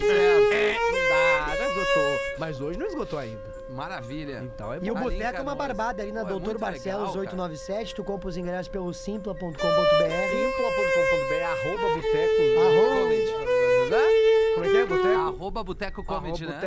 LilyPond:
\new Staff \with { instrumentName = "violin" } { \time 4/4 \tempo 4 = 125 gis'4. ais'8 c''4 cis''4~ | cis''4 c''2.~ | c''1~ | c''1~ |
c''1 | d''4 c''2.~ | c''8 ais'8 a'2. | b'4 a'4. g'8 fis'4 | }